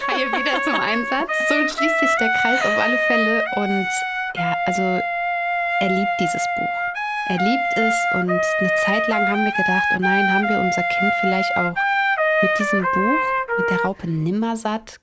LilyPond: \new Staff \with { instrumentName = "trumpet" } { \time 4/4 \tempo 4 = 138 cis''2. dis''4 | e''4 fis''4 dis''2 | fis''2 f''2~ | f''1 |
gis''4 f''2 dis''4~ | dis''4 f''8 g''8 gis''4 g''4 | f''2. g''4 | dis''4 d''8 c''4. ais'4 | }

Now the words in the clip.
Reihe wieder zum Einsatz. So schließt sich der Kreis auf alle Fälle. Und ja, also er liebt dieses Buch. Er liebt es und eine Zeit lang haben wir gedacht, oh nein, haben wir unser Kind vielleicht auch mit diesem Buch, mit der Raupe nimmersatt